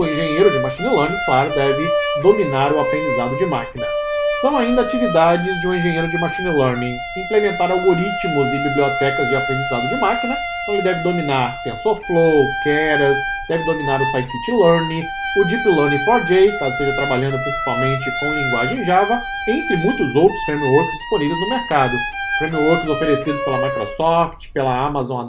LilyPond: \new Staff \with { instrumentName = "violin" } { \time 4/4 \tempo 4 = 80 d''4 f''4 d''4 c''4~ | c''4 d''4 dis''4 g''4~ | g''4 f''2.~ | f''1 |
g''2 a''4 ais''4 | g''2 f''4 e''4 | f''4 g''2 a''4 | ais''4 gis''8 g''8 f''8 dis''8 cis''4 | }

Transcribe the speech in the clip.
o engenheiro de machine learning, claro, deve dominar o aprendizado de máquina. São ainda atividades de um engenheiro de machine learning implementar algoritmos e bibliotecas de aprendizado de máquina. Então, ele deve dominar TensorFlow, Keras, deve dominar o Scikit-learn, o Deep Learning 4J, caso esteja trabalhando principalmente com linguagem Java, entre muitos outros frameworks disponíveis no mercado. Frameworks oferecidos pela Microsoft, pela Amazon